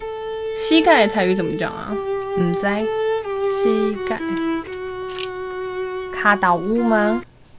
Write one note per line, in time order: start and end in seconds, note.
0.00 1.83 A4
1.89 2.79 G4
2.79 3.24 A4
3.24 3.93 G4
3.94 4.17 F#4
4.18 4.65 E4
4.66 6.75 F#4
6.75 7.22 F4